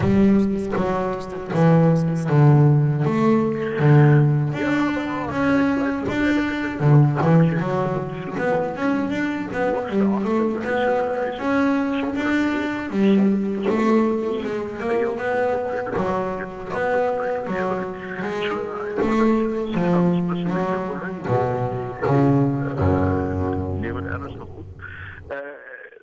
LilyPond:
\new Staff \with { instrumentName = "double bass" } { \time 4/4 \tempo 4 = 79 g4 fis4 e4 d4 | a4 d4 d'4 cis'4 | d'4 d8 e8 fis4 b8 cis'8 | d'8 b8 g8 a8 b4 cis'4 |
d'4 g4 a4 gis8 ais8 | b4 fis4 b4 fis4 | gis4 a4 f4 fis4 | b,4 cis4 fis,2 | }